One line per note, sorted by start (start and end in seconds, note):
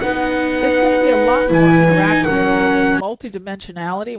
0.00 1.50 B3
0.00 1.48 D#4
0.00 2.23 B4
0.00 1.50 F#5
1.48 2.25 E3
1.48 1.85 E4
1.48 2.24 G#5
1.90 2.27 D#4
2.23 3.01 F#3
2.23 3.01 C#4
2.23 2.98 A#4
2.23 2.99 F#5